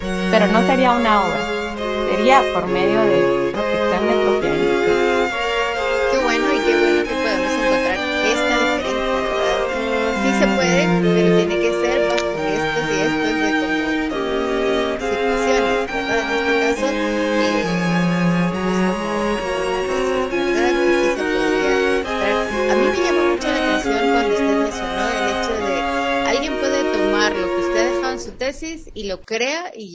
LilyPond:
<<
  \new Staff \with { instrumentName = "violin" } { \time 4/4 \tempo 4 = 68 fis''4 f''4 dis''4 cis''4 | dis''4 f''2 g''4 | gis''4 g''8 f''8 dis''4 f''4~ | f''8 dis''8 d''4 g''2 |
dis''4 f''4 g''4 gis''4~ | gis''4 ais''2 gis''4 | fis''4 gis''4. fis''8 f''8 dis''8 | fis''4 f''4 dis''4 cis''4 | }
  \new Staff \with { instrumentName = "violin" } { \time 4/4 cis''2 c''4 gis'4 | c''8 ais'8 gis'4 cis''8 c''8 ais'4 | c''4 d''4 c''2 | ais'8 a'8 ais'2. |
g'4 gis'4 ais'4 c''4 | cis''2.~ cis''8 b'8 | ais'4 dis''8 c''8 cis''8 dis''8 gis'4 | dis''4 cis''4 ais'2 | }
  \new Staff \with { instrumentName = "viola" } { \time 4/4 ais'4 gis'4 fis'4 f'4 | gis'8 fis'8 f'4 ais'8 gis'8 g'8 f'8 | dis'4 d'4 g'4 c'4 | f'2 dis'2 |
ais4 c'4 cis'4 dis'4 | gis'2 fis'4 f'4 | fis'4 gis'8 fis'8 f'8 dis'8 cis'4 | gis'2 fis'4 f'4 | }
  \new Staff \with { instrumentName = "cello" } { \time 4/4 fis4 gis2 cis4 | gis4 cis'8 c'8 ais4 dis'8 d'8 | c'4 b4 c'8 ais8 a8 g8 | f4 ais4 dis4 dis'4 |
cis'4 c'4 ais4 gis4 | f4 fis8 gis8 ais8 c'8 cis'4 | dis'8 cis'8 c'8 gis8 ais8 c'8 cis'4 | c'4 cis'4 dis'4 ais4 | }
>>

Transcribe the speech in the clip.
Pero no sería una obra, sería por medio de protección de propiedad industrial. Qué bueno y qué bueno que podemos encontrar esta diferencia, ¿verdad? Sí se puede, pero tiene que ser bajo estas y estas como, como, como situaciones, ¿verdad? En este caso, eh, pues como, como una tesis, ¿verdad? Que sí se podría registrar. A mí me llamó mucho la atención cuando usted mencionó el hecho de alguien puede tomar lo que usted ha dejado en su tesis y lo crea y